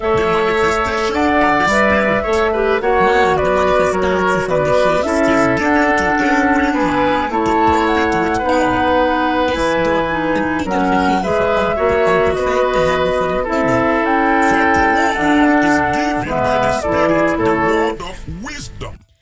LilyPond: <<
  \new Staff \with { instrumentName = "flute" } { \time 4/4 \tempo 4 = 107 e''2 fis''4 e''4~ | e''4 fis''4 d''4 cis''4 | d''4 e''4 fis''2 | gis''4 a''4 fis''2~ |
fis''4 gis''2 fis''4 | e''2 dis''2 | e''4 g''2 fis''4~ | fis''4 e''4 d''4 cis''4 | }
  \new Staff \with { instrumentName = "oboe" } { \time 4/4 cis''2 d''2 | cis''8 b'8 cis''4 b'4 ais'4 | b'4 a'2. | b'4 cis''2 b'4~ |
b'2. ais'4 | b'4 cis''4 b'2 | a'1~ | a'4 b'4 a'8 gis'8 a'4 | }
  \new Staff \with { instrumentName = "clarinet" } { \time 4/4 a'2. b'4 | a'8 g'8 fis'2.~ | fis'4 e'4 d'2~ | d'4 e'2 dis'4~ |
dis'4 e'4 dis'4 cis'4 | gis'4 fis'2. | e'2. d'4~ | d'4 b4 e'2 | }
  \new Staff \with { instrumentName = "bassoon" } { \time 4/4 a2 d'4 g4 | a4 ais4 b4 fis4 | b4 cis'4 d'4 cis'4 | b4 a2 b4~ |
b4 e2 fis4 | gis4 ais4 b2 | c'4 cis'2 d'4~ | d'4 gis4 e4 a4 | }
>>